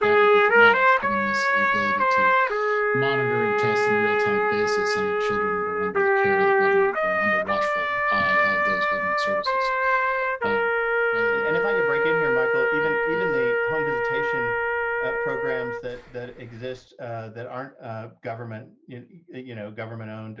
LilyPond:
\new Staff \with { instrumentName = "trumpet" } { \time 4/4 \tempo 4 = 121 gis'4 ais'8 c''8 cis''2 | c''4 gis'2.~ | gis'1 | g'2 dis''4 d''4~ |
d''2. c''4~ | c''4 ais'2.~ | ais'1~ | ais'1 | }